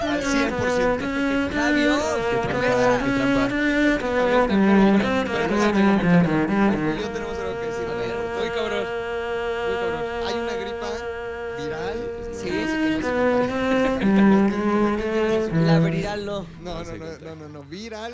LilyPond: \new Staff \with { instrumentName = "cello" } { \time 4/4 \tempo 4 = 120 d'8 cis'8 b4 cis'4 d'4 | ais4 b4 cis'4 d'4 | b4 g4 c'8 ais8 gis8 g8 | f8 dis8 g8 dis8 ais2~ |
ais1~ | ais1~ | ais4 dis'4 b4 c'4 | g4 gis4 a4 e4 | }